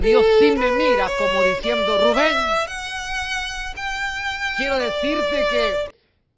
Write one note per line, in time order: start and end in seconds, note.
0.02 0.56 A4
0.56 1.06 B4
1.06 1.60 C#5
1.63 2.14 D5
2.14 2.67 E5
2.67 3.74 F#5
3.76 4.79 G5
4.79 5.86 D5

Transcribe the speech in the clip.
Dios sí me mira como diciendo, Rubén, quiero decirte que,